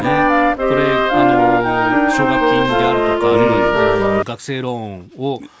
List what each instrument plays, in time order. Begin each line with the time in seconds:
0.00 bassoon B3, clarinet D4, oboe D5, flute G5
0.29 flute F5
0.56 bassoon C4, clarinet G4, oboe C5, flute D#5
1.09 bassoon D4, clarinet F4, flute F5
1.37 oboe A#4
1.61 clarinet D#4, bassoon D#4, flute G5
1.90 bassoon D4
2.11 bassoon C4, oboe C5
2.39 bassoon A#3
2.67 bassoon A3, clarinet F4, flute F5
2.92 flute D#5
3.19 bassoon A#3, oboe A#4, flute D5
3.72 bassoon A3, clarinet G4
3.98 bassoon G3, flute D#5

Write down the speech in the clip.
ええ。これあの奨学金であるとか、あるいは、あの学生ローンを